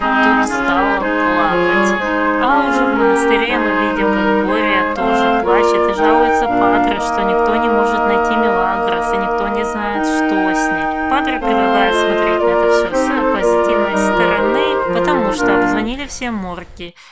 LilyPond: <<
  \new Staff \with { instrumentName = "flute" } { \time 4/4 \tempo 4 = 121 gis'4. ais'8 c''4 cis''4 | c''4 gis'4 ais'4 c''4 | ais'4 c''4 f''4 d''4 | g''4 f''4 dis''2~ |
dis''1 | g''2. f''4 | dis''4 d''4 c''4 d''4 | dis''8 d''8 c''2 ais'4 | }
  \new Staff \with { instrumentName = "oboe" } { \time 4/4 dis'4 f'8 g'8 gis'2~ | gis'4 f'4 g'4 gis'4 | ais'4 gis'4 c''4 ais'4~ | ais'1~ |
ais'1~ | ais'2. c''4~ | c''4 ais'4 g'8 a'8 ais'4~ | ais'2~ ais'8 a'8 f'4 | }
  \new Staff \with { instrumentName = "clarinet" } { \time 4/4 c'4 cis'4 dis'4 f'4 | dis'4 cis'2 dis'4~ | dis'2 c'4 f'4 | dis'4 d'4 ais2~ |
ais1 | dis'2. c'4 | f'2 dis'4 f'4 | dis'8 f'8 g'4 f'8. dis'16 d'4 | }
  \new Staff \with { instrumentName = "bassoon" } { \time 4/4 gis4 cis4 gis4 f8 g8 | gis4 cis'8 c'8 ais4 gis4 | g4 gis4 a4 ais4 | dis4 ais,4 dis2~ |
dis1 | dis'2. a4~ | a4 ais4 c'4 ais8 gis8 | g8 f8 dis4 f4 ais,4 | }
>>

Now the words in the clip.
тут стала плакать. А уже в монастыре мы видим, как Гория тоже плачет и жалуется Падре, что никто не может найти Мелагрос и никто не знает, что с ней. Падре предлагает смотреть на это все с позитивной стороны, потому что обзвонили все морги,